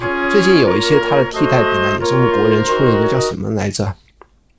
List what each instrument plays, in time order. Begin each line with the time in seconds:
0.00 bassoon C#4, clarinet F4, oboe G#4, flute C#5
0.64 bassoon A#3, oboe A#4
1.32 bassoon A3, clarinet F#4, oboe C5, flute D#5
1.97 bassoon A#3, clarinet F4, oboe A#4, flute C#5
2.32 flute C5
2.65 bassoon D#3, clarinet F#4
3.02 flute C#5
3.15 flute D#5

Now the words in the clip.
最近有一些它的替代品呢，也是我们国人出了一个叫什么来着？